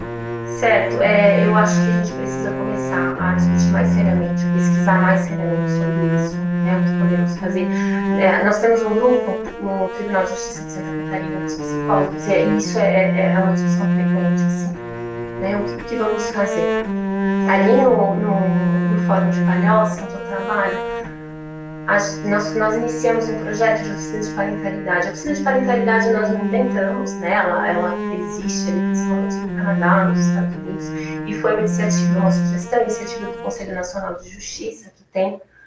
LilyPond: \new Staff \with { instrumentName = "cello" } { \time 4/4 \tempo 4 = 57 ais,4 f4 c4 f,4 | f4 e4 f4 g4 | a4 ais4 dis4 d8 dis8 | f2 ais,4 ais8 a8 |
g4 f2 ais4 | dis1 | g2 gis4 g4 | f4 dis4 f4 ais4 | }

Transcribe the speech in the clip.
Certo, é, eu acho que a gente precisa começar a discutir mais seriamente, a pesquisar mais seriamente sobre isso, né, o que podemos fazer. É, nós temos um grupo no Tribunal de Justiça de Santa Catarina dos psicólogos, e isso é, é, é uma discussão frequente, assim, né, o que, o que vamos fazer. Ali no, no, no Fórum de Palhoça, onde eu trabalho, nós, nós, iniciamos um projeto de oficina de parentalidade. A oficina de parentalidade nós não inventamos, né? Ela, ela existe ali, principalmente no Canadá, nos Estados Unidos, e foi uma iniciativa, uma sugestão, iniciativa do Conselho Nacional de Justiça, que tem